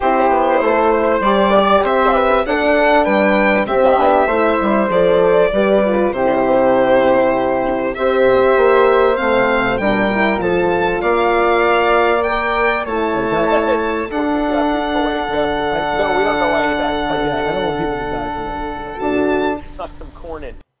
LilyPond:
<<
  \new Staff \with { instrumentName = "violin" } { \time 4/4 \tempo 4 = 98 c''2 d''4 e''4 | fis''4 g''4 e''2 | d''2 c''2~ | c''4 e''2 f''4 |
g''4 a''4 f''2 | g''4 a''2 fis''4~ | fis''1~ | fis''2. a''4 | }
  \new Staff \with { instrumentName = "flute" } { \time 4/4 g'4 a'8 c''4 d''8 c''8 b'8 | a'4 b'4 g'4 c''4~ | c''4 b'4 g'2~ | g'4 c''2. |
ais'4 a'4 d''2~ | d''4 cis''2 a'4~ | a'1~ | a'1 | }
  \new Staff \with { instrumentName = "horn" } { \time 4/4 e'2 g'2 | d'2 c'8 d'8 e'4 | a'4 g'8 f'8 e'2~ | e'4 g'2 c'4 |
d'8 e'8 f'2. | ais'4 e'2 d'4~ | d'1~ | d'2. fis'4 | }
  \new Staff \with { instrumentName = "bassoon" } { \time 4/4 c'8 b8 a4 g4 c'4 | d'4 g4 c'8 b8 a8 g8 | f4 g4 c2~ | c4 c'4 ais4 a4 |
g4 f4 ais2~ | ais4 a2 d'4~ | d'4 d2.~ | d2. d'4 | }
>>